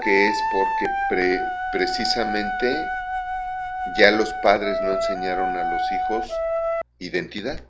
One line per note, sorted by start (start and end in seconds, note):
0.00 0.83 A5
0.84 1.11 G5
1.11 4.58 F#5
4.60 5.14 E5
5.14 6.25 F#5
6.29 6.82 E5